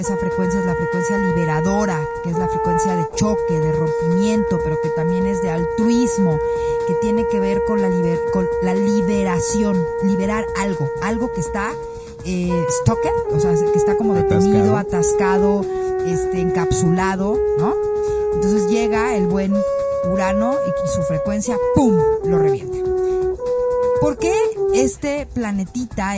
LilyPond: \new Staff \with { instrumentName = "horn" } { \time 4/4 \tempo 4 = 77 ais'2. a'4 | ais'1~ | ais'1~ | ais'1 |
b'8 ais'8 gis'4 g'4 gis'4 | fis'2 gis'2~ | gis'4 cis''2~ cis''8 b'8 | a'8 g'8 fis'4 b'4 a'8 g'8 | }